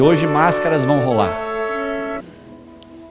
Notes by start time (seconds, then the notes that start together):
0.00 D3 F#4 A4 D5
1.09 A3 A4 C#5 E5
1.67 C#4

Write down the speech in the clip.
hoje máscaras vão rolar.